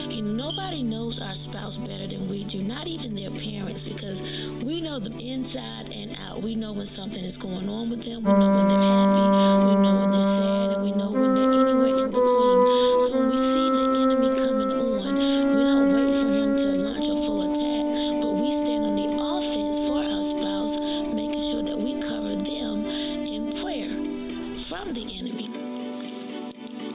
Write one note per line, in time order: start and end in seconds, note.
0.00 8.23 D3
8.23 11.12 G3
11.12 12.08 C4
12.12 13.09 B3
13.10 15.02 C4
15.02 16.92 C#4
16.92 24.18 D4